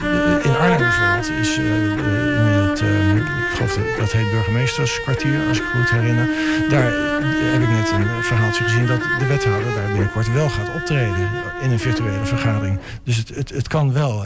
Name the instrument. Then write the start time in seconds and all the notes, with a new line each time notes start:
cello
0.01 D4
0.40 A#3
0.79 F4
1.18 D#4
2.00 D4
2.77 D#4
3.18 F4
3.60 G4
3.78 A4
4.01 A#4
5.17 D#4
5.58 F4
5.98 D#4
6.81 D4
7.21 D#4
7.61 E4
8.02 F4
8.83 D#4
9.00 F4
9.20 G4
9.61 G#4
9.79 G4
10.02 F4
11.81 D#4
11.98 C#4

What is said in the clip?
in Arnhem bijvoorbeeld is de- in het, eh, ik geloof dat, dat heet burgemeesterskwartier, als ik goed herinner. Daar heb ik net een verhaaltje gezien dat de wethouder daar binnenkort wel gaat optreden in een virtuele vergadering. Dus het, het, het kan wel.